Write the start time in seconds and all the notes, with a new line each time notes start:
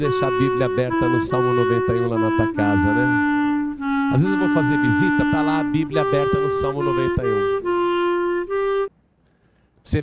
0.01 F#4
0.86 E4
1.27 F#4
2.11 E4
2.53 D4
3.77 C#4
4.21 D4
5.90 G4
6.76 F4
7.19 G4
7.62 F4
8.46 G4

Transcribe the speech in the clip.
deixar a Bíblia aberta no Salmo 91 lá na tua casa, né? Às vezes eu vou fazer visita, está lá a Bíblia aberta no Salmo 91. Você